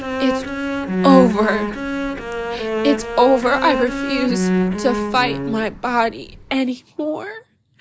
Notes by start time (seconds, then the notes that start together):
0.00 C4
0.44 C#4
0.87 F#3
1.30 G#3
1.74 C#4
2.18 A#3
2.58 A3
2.99 A#3
3.44 C4
3.87 C#4
4.29 F#3
4.73 G#3
5.15 C#3